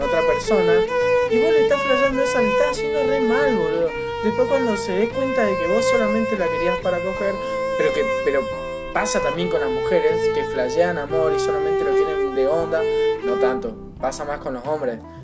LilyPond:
\new Staff \with { instrumentName = "violin" } { \time 4/4 \tempo 4 = 141 b'4 a'4 b'4 a'4 | cis''4 b'4. a'4.~ | a'4 ais'2. | c''2. b'4 |
c''1~ | c''4 b'4 a'2~ | a'2 g'2~ | g'2 a'4 g'4 | }